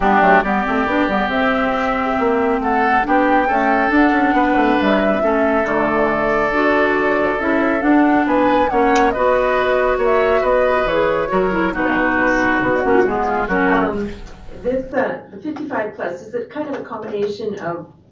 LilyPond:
<<
  \new Staff \with { instrumentName = "flute" } { \time 4/4 \tempo 4 = 138 g'4 d''2 e''4~ | e''2 fis''4 g''4~ | g''4 fis''2 e''4~ | e''4 d''2.~ |
d''4 e''4 fis''4 gis''4 | fis''4 dis''2 e''4 | dis''4 cis''2 b'4~ | b'4 fis'4 gis'4 ais'4 | }
  \new Staff \with { instrumentName = "oboe" } { \time 4/4 d'4 g'2.~ | g'2 a'4 g'4 | a'2 b'2 | a'1~ |
a'2. b'4 | cis''4 b'2 cis''4 | b'2 ais'4 fis'4~ | fis'2~ fis'8 f'8 fis'4 | }
  \new Staff \with { instrumentName = "clarinet" } { \time 4/4 b8 a8 b8 c'8 d'8 b8 c'4~ | c'2. d'4 | a4 d'2. | cis'4 a2 fis'4~ |
fis'4 e'4 d'2 | cis'4 fis'2.~ | fis'4 gis'4 fis'8 e'8 dis'4~ | dis'4. cis'8 b4 cis'4 | }
  \new Staff \with { instrumentName = "bassoon" } { \time 4/4 g8 fis8 g8 a8 b8 g8 c'4~ | c'4 ais4 a4 b4 | cis'4 d'8 cis'8 b8 a8 g4 | a4 d2 d'4~ |
d'4 cis'4 d'4 b4 | ais4 b2 ais4 | b4 e4 fis4 b,4~ | b,4 b8 ais8 gis4 fis4 | }
>>